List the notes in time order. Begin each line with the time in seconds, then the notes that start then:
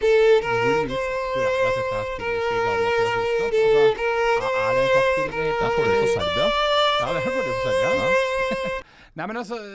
0.01 A4
0.41 A#4
0.88 C5
2.19 A#4
3.51 A4
3.97 A#4
4.40 C5
5.31 A#4
6.19 D5
7.05 C5